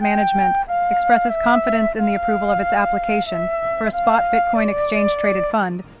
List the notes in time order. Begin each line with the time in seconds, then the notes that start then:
0.00 G5
0.67 F5
1.28 E5
1.97 F5
3.26 E5
3.91 F5
4.54 D5